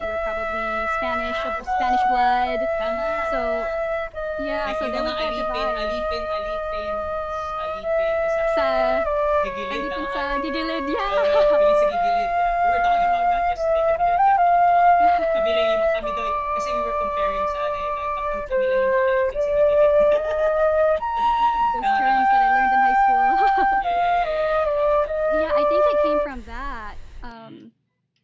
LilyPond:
\new Staff \with { instrumentName = "flute" } { \time 4/4 \tempo 4 = 73 e''2 fis''4 e''4~ | e''4 dis''2.~ | dis''4. e''4. d''8 cis''8~ | cis''4. d''4 f''4.~ |
f''8 e''8 f''16 g''16 f''4 e''4 d''8~ | d''2~ d''8 c''4 d''8~ | d''8 dis''4 ais''4 g''4.~ | g''4 f''8 dis''8 d''8 dis''8 d''4 | }